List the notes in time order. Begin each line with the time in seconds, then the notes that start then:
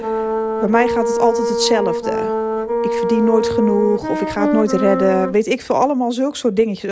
0.00 A3
0.71 A#3
2.02 A3
2.66 A#3
4.02 D#4
4.36 D4
4.65 C4